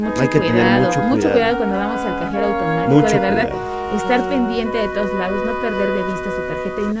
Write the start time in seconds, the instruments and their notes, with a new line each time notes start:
0.00 bassoon B3, clarinet D#4, oboe G#4, flute D#5
0.57 flute F5
1.14 bassoon A#3, clarinet C#4, oboe A#4, flute F#5
1.72 bassoon G#3, oboe B4
2.32 bassoon A#3, oboe C#5, flute F5
2.89 oboe B4
3.47 bassoon G#3, clarinet F#4, oboe A#4, flute F#5
4.02 bassoon F#3
4.63 bassoon B3, oboe B4, flute D#5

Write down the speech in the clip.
mucho cuidado. mucho, cuidado. cuando vamos al cajero automático. de verdad, estar pendiente de todos lados, no perder de vista su tarjeta y no